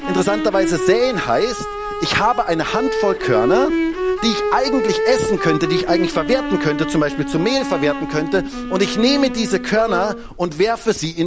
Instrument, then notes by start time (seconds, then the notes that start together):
viola
0.00 C#4
0.25 D#4
0.53 E4
0.75 F#4
0.99 G#4
2.69 A4
3.20 F#4
3.68 E4
3.94 F#4
4.17 G#4
4.64 A4
5.37 G4
5.60 F#4
5.87 E4
6.11 D4
7.06 C#4
8.51 B3
9.74 A#3